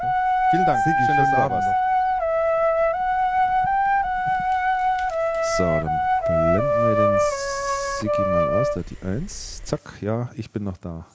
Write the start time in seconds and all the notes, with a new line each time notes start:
0.00 F#5
0.73 G5
1.47 F#5
2.20 E5
2.92 F#5
3.66 G5
4.02 F#5
5.10 E5
5.84 F#5
6.21 E5
6.58 D5
7.30 C#5
8.05 D5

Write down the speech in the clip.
Ne? Vielen Dank. Sigi, schön, dass du da warst. noch. So, dann blenden wir den Sigi mal aus. Da hat die 1. Zack, ja, ich bin noch da.